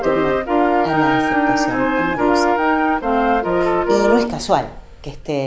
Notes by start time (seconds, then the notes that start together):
0.00 C4 G4 C5 D#5
0.45 D4 F4 A#4 F5
0.87 D#4 G5
1.31 D4
1.69 C4 G#5
1.77 C5
2.16 D4 F4 A#4
2.27 F5
2.56 D#4 G5
3.00 A3 C4 C5 F5
3.41 F3 F4 A#4 D#5
3.64 A4
3.84 A#3 A#4 D5